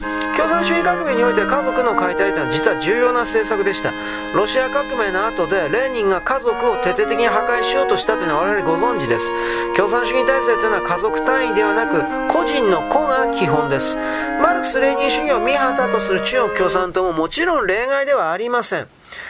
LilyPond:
<<
  \new Staff \with { instrumentName = "flute" } { \time 4/4 \tempo 4 = 114 c''4 d''4 dis''4 f''4 | g''2 gis''2~ | gis''1~ | gis''16 fis''4 f''4 fis''4 gis''8.~ |
gis''4~ gis''16 ais''2~ ais''8.~ | ais''4 g''2. | f''2 dis''4 f''4 | fis''4 f''4 dis''2 | }
  \new Staff \with { instrumentName = "oboe" } { \time 4/4 gis'2 ais'4 c''8 ais'8~ | ais'2 c''2~ | c''1~ | c''16 cis''8 dis''8 cis''2 dis''8.~ |
dis''16 cis''2~ cis''8. d''4~ | d''4 ais'2 c''4~ | c''4 ais'4. gis'4. | ais'8 c''8 cis''2 c''4 | }
  \new Staff \with { instrumentName = "clarinet" } { \time 4/4 dis'4 f'4 dis'4. d'8 | dis'1~ | dis'1~ | dis'16 ais'4 gis'4 fis'4 dis'8. |
d'16 f'2.~ f'8.~ | f'4 dis'2.~ | dis'4 cis'4 dis'2 | cis'8 dis'8 f'8 cis'8 ais'4 gis'8 g'8 | }
  \new Staff \with { instrumentName = "bassoon" } { \time 4/4 gis4 g8 f8 g4 gis8 ais8 | dis2 gis2~ | gis1~ | gis16 ais8 b8 cis'8 b8 ais4 b8 f'16 |
gis16 cis'4 ais2~ ais8.~ | ais4 dis4 dis'8 d'8 c'8 ais8 | gis4 ais4 c'4 cis'8 c'8 | ais4 gis4 g4 gis4 | }
>>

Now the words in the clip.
共産主義革命において家族の解体というのは実は重要な政策でした。ロシア革命の後でレーニンが家族を徹底的に破壊しようとしたというのは我々ご存知です。共産主義体制というのは家族単位ではなく個人の子が基本です。マルクス・レーニン主義を見旗とする中国共産党ももちろん例外ではありません。